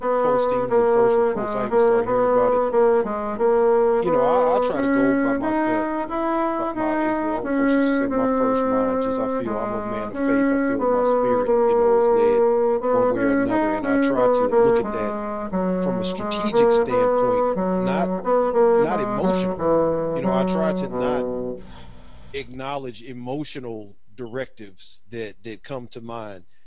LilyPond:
\new Staff \with { instrumentName = "bassoon" } { \time 4/4 \tempo 4 = 89 b4 ais4 gis8 ais8 b4 | ais8 gis8 ais4 b4 cis'4 | dis'4 e'4 dis'4 cis'4 | c'2 gis4 cis'4 |
b4 ais2 b8 cis'8 | dis'8 cis'8 b8 ais8 gis4 fis4 | gis8 ais8 b4 fis4 b8 ais8 | gis8 fis8 e4 fis4 b,4 | }